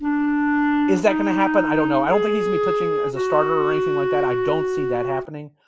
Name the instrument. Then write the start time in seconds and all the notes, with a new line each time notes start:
clarinet
0.00 D4
1.03 D#4
2.08 G#4
3.13 F#4